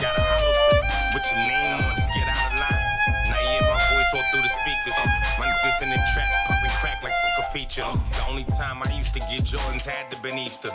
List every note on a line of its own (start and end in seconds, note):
0.00 0.41 D#5
0.41 0.81 D5
0.81 2.06 G5
2.08 2.49 A#5
2.49 3.33 G#5
3.33 3.74 D#5
3.74 4.14 F5
4.14 4.55 G5
4.57 5.40 G#5
5.42 5.80 F5
5.80 7.05 G5
7.08 7.50 F5